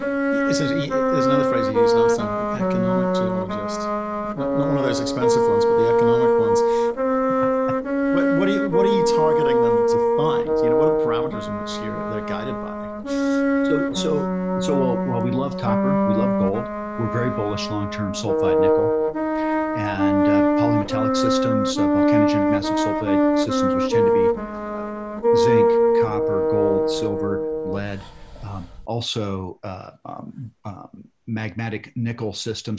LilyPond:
\new Staff \with { instrumentName = "bassoon" } { \time 4/4 \tempo 4 = 69 cis'4 c'4 ais8 gis8 fis4 | gis4 cis4 ais2 | c'4 cis'4 ais2 | dis4 gis2 cis'4 |
fis2 g4 gis4~ | gis4 dis4 dis'4 d'4 | c'4 d'4 dis'8 d'8 c'8 ais8 | gis4 ais4 dis2 | }